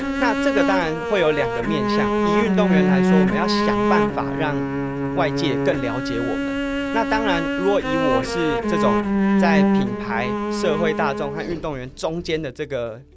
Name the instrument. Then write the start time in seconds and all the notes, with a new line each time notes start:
cello
0.00 C#4
0.81 A#3
1.65 G#3
2.45 F#3
3.30 G#3
4.09 C#3
5.75 C#4
7.82 C4
8.24 A#3
8.63 G#3
9.03 G3
9.86 G#3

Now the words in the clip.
那这个当然会有两个面向，以运动员来说，我们要想办法让外界更了解我们。那当然，如果以我是这种在品牌、社会大众和运动员中间的这个。